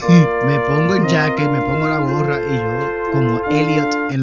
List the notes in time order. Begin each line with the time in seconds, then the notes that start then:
0.00 A#3 F4 A#4 D5
1.02 C4 D#5
1.36 D4 F5
1.73 D#4
2.06 F4 A4 C5
3.07 E4
3.43 D4 F5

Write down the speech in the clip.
me pongo el jacket, me pongo la gorra y yo, como Elliot en